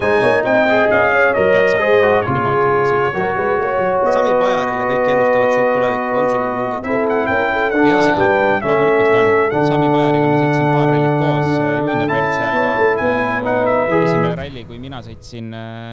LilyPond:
<<
  \new Staff \with { instrumentName = "trumpet" } { \time 4/4 \tempo 4 = 134 gis''4 g''4 f''4 dis''4~ | dis''4 cis''2.~ | cis''4 dis''2.~ | dis''2.~ dis''16 e''8 fis''16~ |
fis''16 g''4 fis''4 g''4 e''8.~ | e''4~ e''16 fis''2~ fis''8.~ | fis''2~ fis''8 g''8 a''4~ | a''4 gis''4 fis''8 e''4. | }
  \new Staff \with { instrumentName = "horn" } { \time 4/4 c''8 cis''8 dis''4. cis''4. | c''4 gis'2 ais'8 b'8 | cis''4. b'2~ b'8~ | b'2.~ b'16 a'8.~ |
a'16 ais'8 a'4. b'4 a'8.~ | a'1~ | a'1 | cis''4 b'2. | }
  \new Staff \with { instrumentName = "trombone" } { \time 4/4 dis'4. gis'4. ais'4 | gis'8 fis'8 f'2 fis'4~ | fis'1~ | fis'2.~ fis'16 e'8.~ |
e'4~ e'16 d'2 cis'8.~ | cis'4~ cis'16 d'2~ d'8.~ | d'2. e'4~ | e'2 dis'4 gis'4 | }
  \new Staff \with { instrumentName = "tuba" } { \time 4/4 gis8 ais8 c'4 cis'4 fis4 | gis4 cis2 fis8 gis8 | ais8 fis8 b2.~ | b2.~ b16 c'8.~ |
c'16 cis'4 d'4 g4 a8.~ | a4~ a16 d2~ d8.~ | d4. d'4. cis'4 | b8 a8 b2 e4 | }
>>